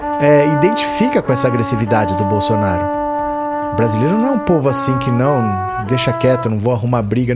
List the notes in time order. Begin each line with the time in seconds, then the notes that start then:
0.00 D4
1.25 C#4
1.85 D4
4.63 C#4
5.23 F#4
5.86 E4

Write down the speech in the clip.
é, identifica com essa agressividade do Bolsonaro. O brasileiro não é um povo assim que não, deixa quieto, não vou arrumar briga.